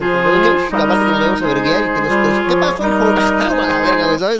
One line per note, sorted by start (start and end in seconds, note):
0.00 0.70 F3
0.00 0.67 F4
0.00 0.70 G#4
0.00 0.70 C5
0.67 1.39 G3
0.67 2.06 D#4
0.67 1.42 A#4
0.67 1.40 D#5
1.39 2.08 G#3
1.39 2.81 G#4
1.39 2.43 C5
2.06 2.43 G3
2.06 2.76 F4
2.43 2.78 F3
2.43 2.78 C#5
2.78 3.48 G3
2.78 4.19 D#4
2.78 3.49 A#4
2.78 3.49 D#5
3.48 4.18 G#3
3.48 4.19 G#4
3.48 4.18 C5